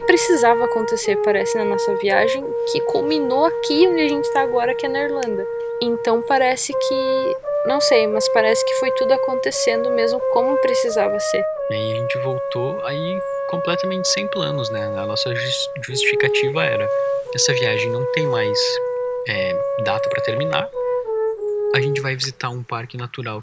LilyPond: \new Staff \with { instrumentName = "horn" } { \time 4/4 \tempo 4 = 87 ais'4. gis'8 ais'4 c''8 ais'8~ | ais'1~ | ais'4.~ ais'16 c''4 d''4 c''16~ | c''4.~ c''16 cis''4 c''4 dis''16~ |
dis''8. cis''2.~ cis''16~ | cis''2. gis'4 | cis''4 b'2. | cis''2 b'8 a'8 gis'4 | }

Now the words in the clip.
precisava acontecer, parece, na nossa viagem, que culminou aqui onde a gente está agora, que é na Irlanda. Então parece que, não sei, mas parece que foi tudo acontecendo mesmo como precisava ser. E aí a gente voltou aí completamente sem planos, né? A nossa justificativa era: essa viagem não tem mais é, data para terminar. A gente vai visitar um parque natural